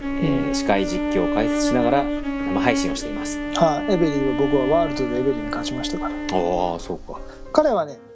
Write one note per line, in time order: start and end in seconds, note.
0.00 0.75 C#4
0.75 2.23 D4
2.23 2.98 C#4
3.00 6.75 D4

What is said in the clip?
えーうん。司会実況を解説しながら生配信をしています。はい、エベリーは僕はワールドでエベリーに勝ちましたから。ああそうか。彼はね